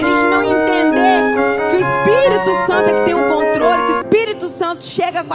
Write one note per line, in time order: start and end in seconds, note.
0.00 0.45 D4
0.00 0.43 F4
0.00 0.89 A#4
0.00 0.46 F5
0.43 1.32 D#4
0.43 0.91 D#4
0.49 0.91 F#5
0.89 1.35 C4
0.89 1.78 G#4
0.89 1.36 G#5
1.34 1.57 C#4
1.34 1.79 C#4
1.34 1.57 F5
1.57 1.80 D#4
1.57 1.79 F#5
1.78 2.24 C#3
1.78 2.24 F4
1.78 2.68 C#5
1.78 2.23 G#5
2.24 2.70 F#3
2.24 2.46 F#4
2.24 2.68 A#5
2.47 2.69 F4
2.70 3.15 G#3
2.70 3.13 D#4
2.70 3.12 C5
2.70 2.92 G#5
2.92 3.15 F#5
3.12 3.35 C#4
3.12 3.60 C#4
3.12 3.57 G#4
3.12 3.37 F5
3.38 3.60 D#4
3.38 3.60 D#5
3.60 4.02 A#3
3.60 4.02 F4
3.60 4.02 A#4
3.60 4.02 C#5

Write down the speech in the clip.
a gente não entender que o Espírito Santo é que tem o controle, que o Espírito Santo chega com